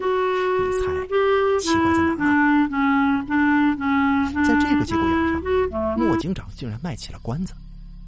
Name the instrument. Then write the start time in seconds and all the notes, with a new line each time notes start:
clarinet
0.00 F#4
1.09 G4
1.63 E4
2.16 D4
2.68 C#4
3.27 D4
3.76 C#4
4.31 D4
4.87 E4
5.42 F#4
5.69 A3
5.96 E4